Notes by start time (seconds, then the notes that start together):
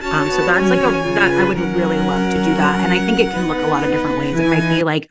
0.00 C#4 F#4 C#5 A5
0.29 B3
0.52 C#4 G#5
1.02 C#3 F4
1.29 B4
1.53 F#3 C#4 A#4 F#5
3.31 B3 D#4 B4
4.31 E3 E4 G#5
4.58 D#4